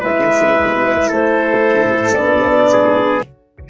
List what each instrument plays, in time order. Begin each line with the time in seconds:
0.00 bassoon G#3, horn E4, trumpet B4, clarinet E5
1.07 bassoon A3, trumpet A4, clarinet C5
2.13 bassoon B3, horn D4, clarinet D5
2.71 trumpet G#4